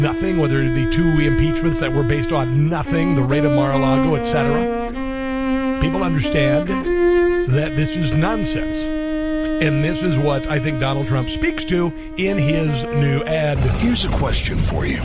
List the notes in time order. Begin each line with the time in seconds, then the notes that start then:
0.00 E4
2.85 C#4
3.30 D4
3.70 C4
4.13 A#3
4.94 C4
6.22 D4
6.67 C4
6.84 F4
7.51 D#4
12.25 D4
12.65 A#3